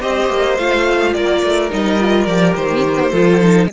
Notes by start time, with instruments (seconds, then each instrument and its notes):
0.00 cello C4, viola G4, violin C5 D#5
0.29 cello A#3
0.57 cello A3, viola F4, violin F5
1.13 cello A#3, violin A#4 D5
1.43 cello A3
1.70 cello G3, viola D#4, violin D#5
1.99 viola F4
2.25 cello F3, viola G4, violin D5
2.55 cello D#3, violin C5
3.11 cello F3, viola F4, violin A4
3.40 viola D#4